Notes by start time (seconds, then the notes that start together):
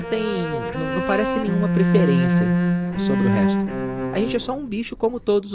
0.00 A#3
0.73 C4
1.46 F3
2.95 G3
3.67 C3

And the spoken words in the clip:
tem, não, não parece ter nenhuma preferência sobre o resto. A gente é só um bicho como todos